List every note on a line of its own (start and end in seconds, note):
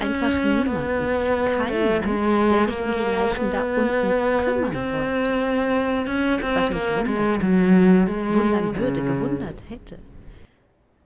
0.00 0.66 C#4
0.66 1.67 B3
1.67 2.01 A3
2.05 2.68 G#3
2.68 3.36 A#3
3.36 4.71 B3
4.74 6.06 C4
6.06 6.40 C#4
6.41 6.71 C4
6.71 7.05 A#3
7.06 7.40 G#3
7.42 8.07 F#3
8.07 8.74 G#3
8.77 9.45 C#3